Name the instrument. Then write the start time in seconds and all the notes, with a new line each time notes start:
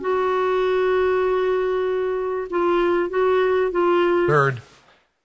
clarinet
0.00 F#4
2.50 F4
3.09 F#4
3.71 F4